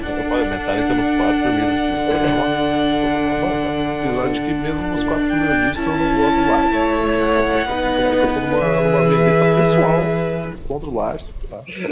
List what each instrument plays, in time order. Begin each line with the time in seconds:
0.00 cello D4, viola D4, violin A4 F#5
1.95 cello D3
4.80 cello D4
5.28 violin G5
5.75 cello C#4, viola E4, violin A5
6.71 cello A3, violin C#5
7.19 violin F#5
7.65 cello B3, viola D#4, violin B4
8.59 cello E3, viola G#4, violin E5